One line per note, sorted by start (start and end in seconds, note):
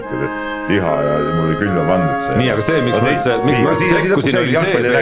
0.00 0.83 G#3
0.00 0.82 D#4
0.00 0.81 C5
0.00 1.63 G#5
0.82 1.64 C4
0.82 3.26 G#4
0.82 1.63 D#5
1.63 2.44 C#4
1.63 2.43 C#5
1.63 2.44 F5
2.43 3.25 G#3
2.43 3.24 C5
2.43 2.85 D#5
2.86 3.25 F5
3.25 4.06 A#3
3.25 3.68 F#4
3.25 4.06 C#5
3.25 3.65 F#5
3.65 4.06 F4
3.65 4.05 A#5